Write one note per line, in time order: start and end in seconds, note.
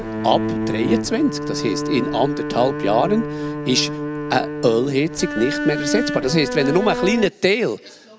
0.00 1.03 A2
1.05 5.18 D3
5.18 6.22 D4
6.24 7.27 B3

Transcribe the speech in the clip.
ab 23, das heisst, in anderthalb Jahren ist eine Ölheizung nicht mehr ersetzbar. Das heisst, wenn er nur einen kleinen Teil...